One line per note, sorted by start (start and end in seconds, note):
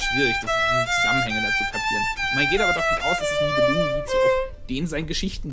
0.00 0.43 G5
0.46 0.86 E5
0.86 1.29 F5
1.29 1.72 G5
1.73 2.15 A5
2.16 2.57 G5
2.57 2.78 F5
2.78 2.99 E5
3.00 3.19 F5
3.19 4.05 D5
4.07 4.50 C5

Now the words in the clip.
schwierig, das, diese Zusammenhänge da zu kapieren. Und man geht aber davon aus, dass das Nibelungenlied so auf den seinen Geschichten